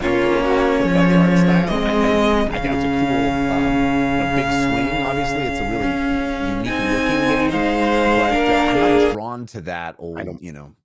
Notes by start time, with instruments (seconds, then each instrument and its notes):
0.01 cello A#3, viola C#4, violin F4 C#5
0.43 violin F#4
0.84 cello F3, violin G#4
1.66 cello G#3, viola C4, violin D#5
2.47 cello C#3, viola C#4, violin F5
5.82 cello C#4
6.64 cello C4, viola D#4, violin G#5
7.48 cello G#3, violin C5 F5
8.29 cello A#3, viola D4, violin A#4
8.74 violin G#4